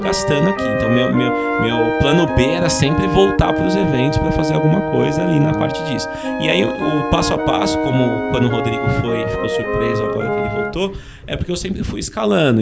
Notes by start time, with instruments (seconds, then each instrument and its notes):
0.00 tuba G3, trombone G4, horn D5, trumpet A#5
0.56 tuba C4, horn C5, trumpet D#5
1.11 tuba D4, trombone F4, horn A#4, trumpet F5
1.68 tuba D#4, trombone D#4, trumpet G5
2.24 tuba C4, horn C5, trumpet G#5
2.82 tuba D4, trombone F4, horn A#4
3.38 trombone D#4, tuba D#4, trumpet G5
4.50 tuba D#3
5.12 tuba D#4
5.65 tuba C#4
6.21 tuba C4, horn C5, trumpet G#5
6.79 tuba D4, trombone F4, horn A#4
7.33 tuba D#4, trombone D#4, trumpet F#5
7.89 tuba C4, horn G#4
8.47 trombone C#4, tuba C#4, trumpet F5
9.04 tuba F#3, horn A#4, trumpet D#5
9.36 trombone C4
9.48 trombone A#3
9.62 tuba G#3, trombone C4, horn G#4
10.18 tuba C#3, trombone G#3, trumpet F5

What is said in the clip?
gastando aqui. Então meu, meu, meu plano B era sempre voltar para os eventos para fazer alguma coisa ali na Ah. parte disso. E aí o passo a passo, como quando o Rodrigo foi, ficou surpreso agora que ele voltou, é porque eu sempre fui escalando.